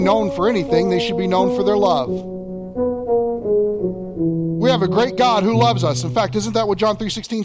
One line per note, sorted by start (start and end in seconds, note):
0.00 0.68 C#4
0.68 1.37 A#3
1.37 2.05 B3
2.05 2.75 F#3
2.75 3.06 B3
3.06 3.41 A#3
3.43 3.78 G#3
3.81 4.15 F#3
4.15 4.85 E3
4.85 5.52 F#3
5.52 6.22 B2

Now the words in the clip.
known for anything, they should be known for their love. We have a great God who loves us. In fact, isn't that what John 3:16